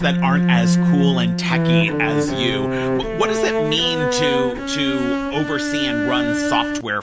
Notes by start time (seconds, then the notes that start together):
0.00 F3
1.50 E3
1.90 D3
2.28 C3
3.02 A3
3.79 B3
4.58 C#4
5.33 D4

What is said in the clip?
that aren't as cool and techy as mm-hmm. you, w- what does it mean to, to oversee and run software